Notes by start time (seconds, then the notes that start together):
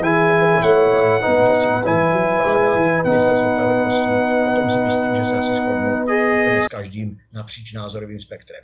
0.00 E3 E4 G#4 G#5
0.61 A3 C#5 F#5
1.20 B3 D#4 B4
1.84 E3 E4 G#5
2.12 F#3
2.44 G#3
2.75 E3
3.04 B3 D#4 F#5
6.07 G#4 D#5